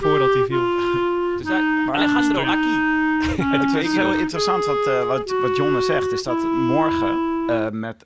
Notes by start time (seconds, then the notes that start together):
0.01 G4
0.48 F4
1.43 D#4
1.92 D4
2.40 D#4
3.36 C#4
3.81 D#4
4.32 G#4
5.26 F#4
6.26 E4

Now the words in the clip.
voordat hij viel. Maar- Alejandro Dus Aki. Het is heel interessant wat, eh, wat, wat Jonne zegt, is dat morgen, eh, met,